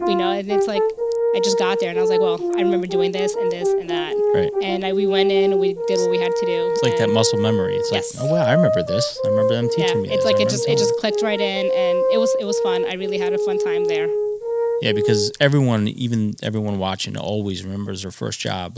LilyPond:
\new Staff \with { instrumentName = "horn" } { \time 4/4 \tempo 4 = 125 f'4 g'8 a'8 ais'2 | a'4 f'4 g'8 gis'8 ais'8 g'8 | f'8 gis'4 g'16 f'16 g'2 | ais'1~ |
ais'4 dis''4. d''8 c''4 | ais'4 c''4 ais'4 gis'8 ais'8 | c''2 ais'4 gis'4~ | gis'2 ais'4 gis'4 | }